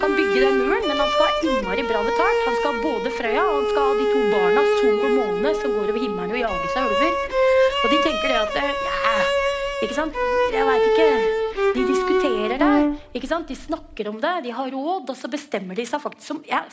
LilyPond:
\new Staff \with { instrumentName = "violin" } { \time 4/4 \tempo 4 = 148 g'2 d''4. c''8 | ais'1 | gis'1~ | gis'1 |
cis''2 c''4 cis''4 | dis''4 cis''2.~ | cis''4 b'4 a'2~ | a'8 g'8 fis'2 d'4 | }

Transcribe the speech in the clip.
kan bygge den muren, men han skal ha innmari bra betalt. Han skal ha både Frøya og han skal ha de to barna, Sol og Måne, som går over himmelen og jager seg ulver. Og de tenker det at Ja, ikke sant? Jeg veit ikke. De diskuterer det. ikke sant? De snakker om det, de har råd, og så bestemmer de seg faktisk som jeg